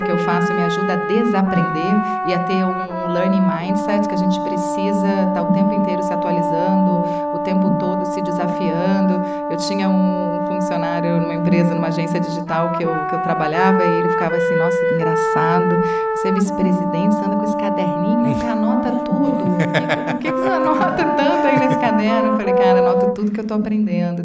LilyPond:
\new Staff \with { instrumentName = "trombone" } { \time 4/4 \tempo 4 = 83 gis'2 fis'2 | e'4 d'2.~ | d'1~ | d'1~ |
d'4~ d'16 e'8 fis'4 a'4 b'16~ | b'8. a'2 d'4~ d'16~ | d'1 | c'4 d'4. c'8 b4 | }